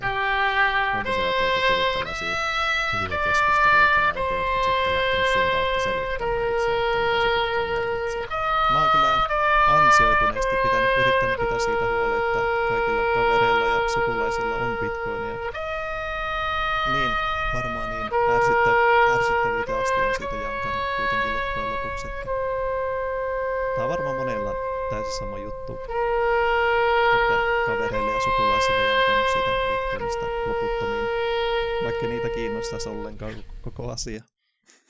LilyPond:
\new Staff \with { instrumentName = "oboe" } { \time 4/4 \tempo 4 = 58 g'4 c''4 e''4 d''4 | c''2 ais'2 | dis''4 d''4 c''4 ais'4~ | ais'2. dis''4~ |
dis''4. ais'4. c''8 cis''8~ | cis''4. c''2~ c''8~ | c''4 ais'2 c''4~ | c''4 ais'2. | }